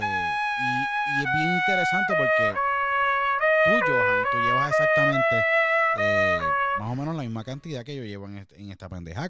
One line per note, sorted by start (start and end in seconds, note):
0.00 1.24 G#5
1.24 2.09 F#5
2.09 2.51 D#5
2.54 3.40 C#5
3.40 3.81 D#5
3.81 4.24 B4
4.24 4.66 C#5
4.70 5.12 D#5
5.12 5.96 E5
5.96 6.39 D#5
6.40 6.83 C#5